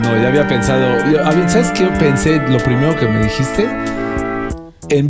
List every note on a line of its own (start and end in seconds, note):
0.00 1.13 G3
0.00 3.39 D4
0.00 1.13 A#4
0.00 1.14 G5
1.13 1.70 F3
1.13 3.96 A4
1.13 2.27 F5
1.70 2.26 G3
2.27 3.40 A3
2.27 4.52 E5
3.39 4.52 A2
3.39 4.52 C#4
3.96 4.52 G4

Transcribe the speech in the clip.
no, ya había pensado. yo ¿Sabes qué pensé? Lo primero que me dijiste. En